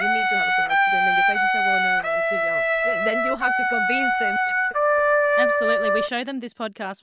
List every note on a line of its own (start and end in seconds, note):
0.00 0.67 F#5
0.69 1.34 G5
1.34 2.02 F#5
2.03 3.38 E5
3.40 4.74 F#5
4.74 6.09 D5